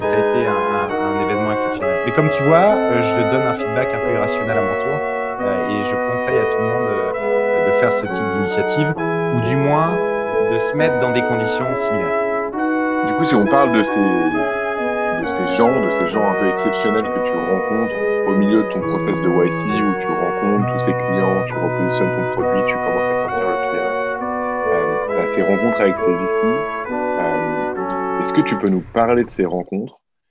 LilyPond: <<
  \new Staff \with { instrumentName = "trumpet" } { \time 4/4 \tempo 4 = 67 gis''4 fis''4 e''4 fis''4 | e''2 dis''2 | e''4 fis''4 gis''2 | fis''4 e''4 fis''4 gis''4~ |
gis''4 fis''8 e''8 dis''8 e''8 dis''4~ | dis''4 cis''2 dis''4 | b'4 dis''4 fis''4 d''4 | e''4 cis''4 b'4 a'4 | }
  \new Staff \with { instrumentName = "horn" } { \time 4/4 b'4 ais'8 c''8 cis''4 dis''4 | cis''2 b'2~ | b'4 a'4 gis'8 a'8 b'4~ | b'8 a'8 gis'4 b'2 |
e''8 dis''8 cis''8 b'8 ais'4 b'4~ | b'2 ais'4 b'4 | fis'4 b'4 cis''4 b'4~ | b'4 a'4 fis'2 | }
  \new Staff \with { instrumentName = "trombone" } { \time 4/4 dis'8 f'8 fis'4 gis'4 a'4 | gis'4 fis'2. | b4 cis'8 dis'8 e'2 | dis'4 e'4 fis'4 e'8 fis'8 |
gis'4 cis'4 fis'2 | gis'2 fis'2 | dis'4 fis'2. | e'2 d'4 cis'4 | }
  \new Staff \with { instrumentName = "tuba" } { \time 4/4 gis4 dis'4 cis'4 c'4 | cis'8 b8 ais4 b4 a4 | gis4 fis4 e8 fis8 gis8 a8 | b4 cis'4 dis'4 e'8 dis'8 |
cis'8 b8 ais8 gis8 fis4 b8 ais8 | gis8 fis8 e4 fis4 b,4~ | b,4 b4 ais4 b8 a8 | gis4 a4 b4 fis4 | }
>>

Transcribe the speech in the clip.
Ça a été un, événement exceptionnel. Mais comme tu vois, je te donne un feedback un peu irrationnel à mon tour et je conseille à tout le monde de faire ce type d'initiative ou du moins de se mettre dans des conditions similaires. Du coup, si on parle de ces, de ces gens, de ces gens un peu exceptionnels que tu rencontres au milieu de ton process de YC, où tu rencontres tous ces clients, tu repositionnes ton produit, tu commences à sentir le PMF, euh, tu as ces rencontres avec ces VC. Euh, est-ce que tu peux nous parler de ces rencontres